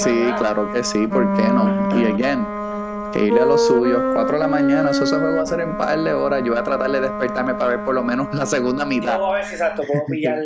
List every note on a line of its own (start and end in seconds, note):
0.00 1.09 G#3
1.09 2.18 G3
2.19 3.27 G#3
3.27 3.81 A#3
3.81 4.35 C4
4.35 5.44 C#4
5.45 9.81 G#3